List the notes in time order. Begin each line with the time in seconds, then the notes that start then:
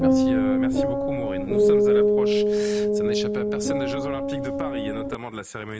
0.00 C4
0.75 C#4
1.49 G#3
3.64 C#4